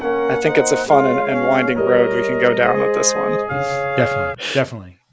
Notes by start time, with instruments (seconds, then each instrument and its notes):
0.00 tuba A#3, trombone C#4, horn A#4, trumpet F#5
0.43 trombone D#4, horn C5
0.86 tuba G#3, trombone F4, horn C#5, trumpet F5
1.29 trombone C#4
1.75 tuba G3, trombone A#4, trumpet D#5
2.59 tuba G#3, trombone G#4, horn C5
3.48 tuba C#3, horn C#5, trumpet F5